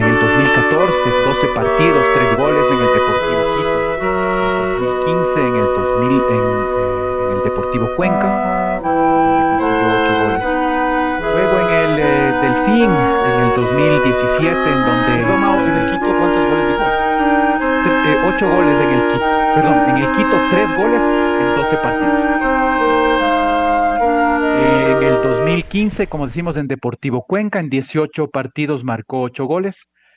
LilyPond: <<
  \new Staff \with { instrumentName = "flute" } { \time 4/4 \tempo 4 = 75 d''2 e''4 dis''4 | e''2 dis''2~ | dis''2 e''4 g''4 | fis''2 e''4 fis''4~ |
fis''4 dis''16 d''16 dis''8 gis''2~ | gis''4 g''4 gis''2 | g''4 gis''2 g''4~ | g''4 f''4. dis''4. | }
  \new Staff \with { instrumentName = "oboe" } { \time 4/4 a'4 b'4 cis''4 b'4~ | b'4 ais'4 b'2~ | b'1 | c''4 b'2. |
cis''4 b'4 dis''4 cis''8 b'8 | ais'2 c''4 ais'4~ | ais'4 c''4 ais'2 | c''2 ais'2 | }
  \new Staff \with { instrumentName = "clarinet" } { \time 4/4 fis'2 g'4 fis'4 | gis'4 fis'2.~ | fis'2 b4 e'4~ | e'4 dis'4 gis'4 dis'4 |
cis'8 fis'2 dis'8 e'4 | f'4 dis'2 f'4 | dis'2 f'4 dis'4~ | dis'2 d'4 g'4 | }
  \new Staff \with { instrumentName = "bassoon" } { \time 4/4 d'4 b4 ais4 b4 | e4 fis4 b2~ | b2 g8 fis8 e4 | a4 b4 e4 b4 |
ais4 b4 c'4 cis'4 | d'4 dis'8 d'8 c'4 d'4 | dis'8 d'8 c'4 d'4 dis'8 d'8 | c'8 ais8 gis4 ais4 dis4 | }
>>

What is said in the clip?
En el 2014, 12 partidos, tres goles en el Deportivo Quito. En el 2015, en el, 2000, en, eh, en el Deportivo Cuenca, donde consiguió ocho goles. Luego en el eh, Delfín, en el 2017, en donde... Perdón, Mao, en el Quito, ¿cuántos goles dijo? tre- eh, ocho goles en el Quito. Perdón, en el Quito, tres goles en 12 partidos. Ya. En el 2015, como decimos en Deportivo Cuenca, en 18 partidos marcó ocho goles.